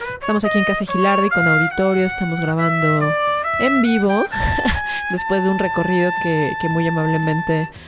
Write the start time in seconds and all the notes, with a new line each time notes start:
0.00 B4
0.21 C#5
0.43 D#5
0.87 C#5
1.30 F5
1.70 F#5
2.57 E5
3.00 D5
3.43 E5
3.84 F#5
4.08 G5
4.31 A5
4.74 G#5
5.16 A5